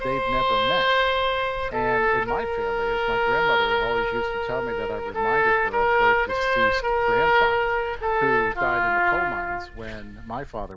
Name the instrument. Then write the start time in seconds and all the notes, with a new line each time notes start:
oboe
0.00 C5
1.72 A4
2.26 A#4
5.14 A4
5.72 A#4
6.28 C5
6.82 A#4
8.01 A4
8.55 F4